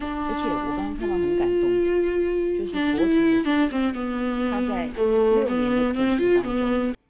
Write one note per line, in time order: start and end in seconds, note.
0.00 0.99 D4
1.00 2.73 F4
2.73 2.97 D4
2.97 3.45 E4
3.45 3.70 D4
3.71 3.94 C4
3.94 4.93 B3
4.96 5.46 A3
5.48 5.95 B3
5.95 6.18 C4
6.18 6.43 F4
6.43 6.93 B3